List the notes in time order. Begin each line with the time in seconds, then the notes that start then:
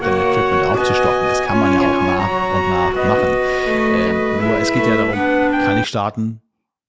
0.00 A#3 F#4 C#5 F#5
0.75 B3 D#5 G#5
1.46 C#4 F4 C#5
2.19 F#3 F#4 A#5
2.93 B3 B4 D#5
3.66 A3
4.40 G#3 E4 E5
4.77 A3
5.11 B3 D4 F#5
5.52 G5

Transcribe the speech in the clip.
dein Equipment aufzustocken. Das kann man ja auch Genau. nach und nach Genau. machen. Ähm, Nur es geht ja darum, kann ich starten?